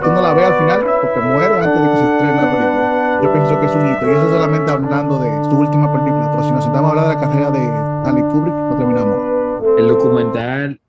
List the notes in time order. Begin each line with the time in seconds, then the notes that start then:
0.00 B3 F#4 B4 D5
0.81 C#4 E4 E5
1.21 A4
1.61 D4 F#5
2.40 B3 B4
3.18 G3 E5
4.02 A3 C#4 A4
4.82 D3 D4 F#5
8.03 D4
8.78 B3 B4
9.59 A3 C4 A4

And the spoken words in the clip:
tú no la veas al final porque muere antes de que se estrene la película yo pienso que es un hito. Y eso solamente hablando de su última película. Pero si nos sentamos a hablar de la carrera de Stanley Kubrick, no terminamos hoy. El documental